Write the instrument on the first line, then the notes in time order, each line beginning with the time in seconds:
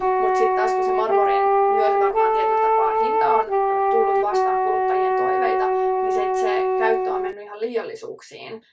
saxophone
0.00 F#4
1.06 G4
2.12 A4
3.46 G4
4.26 F#4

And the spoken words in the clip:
Mutta sitten taas kun se marmorin myös varmaan tietyllä tapaa hinta on tullut vastaan kuluttajien toiveita, niin sit se käyttö on mennyt ihan liiallisuuksiin.